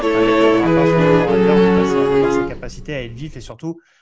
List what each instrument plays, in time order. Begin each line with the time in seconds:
0.00 cello A3, viola E4, violin A4 C#5
0.63 cello E3, violin G#4 B4
0.96 viola D4
1.26 cello F#3, viola C#4, violin A4
1.56 violin F#4
1.87 cello C#3, violin G#4
2.21 violin F4